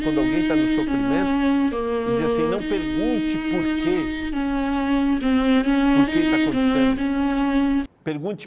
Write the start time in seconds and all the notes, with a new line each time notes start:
0.00 D#4
0.87 C#4
1.72 A#3
2.60 D#4
4.32 C#4
5.21 C4
5.64 C#4
6.07 D#4
6.52 C4
6.96 C#4